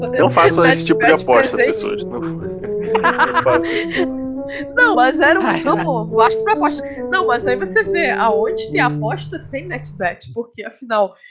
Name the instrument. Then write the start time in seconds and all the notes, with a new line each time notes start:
tuba
0.00 B3
0.20 B2
0.46 E3
0.87 A3
1.08 F#3
1.33 B3
1.54 A3
1.76 G#3
1.98 F#3
2.17 E3
2.41 F#3
2.62 G#3
2.85 A3
3.02 B3
3.49 E4
3.95 C4
4.35 C#4
4.77 D#4
5.23 E4
5.64 E3
6.11 A3
6.53 D4
6.75 C#4
6.96 B3
7.17 A3
7.41 G3
7.62 F#3
7.85 G3
8.27 A3
8.69 D3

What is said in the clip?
Não façam esse tipo de aposta, presente. pessoas. Não, não façam. Não, mas era um Ai. campo vasto pra aposta. Não, mas aí você vê, aonde tem aposta, tem NetBet, porque afinal